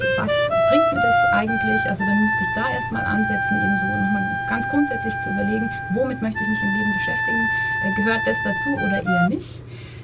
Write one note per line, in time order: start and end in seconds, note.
0.00 0.24 C5
0.26 0.49 D5
0.49 0.94 E5
0.94 1.43 F5
1.46 1.95 G5
1.98 2.93 A5
2.93 6.34 G5
6.34 8.76 A5
8.76 9.00 G5
9.05 9.28 F5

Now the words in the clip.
was bringt mir das eigentlich. Also dann müsste ich da erstmal ansetzen, eben so nochmal ganz grundsätzlich zu überlegen, womit möchte ich mich im Leben beschäftigen. Äh, gehört das dazu oder eher nicht?